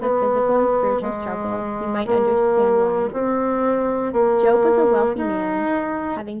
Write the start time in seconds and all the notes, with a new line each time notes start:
0.00 B3
1.01 G#3
2.05 A#3
3.13 C4
4.12 A#3
5.16 D#4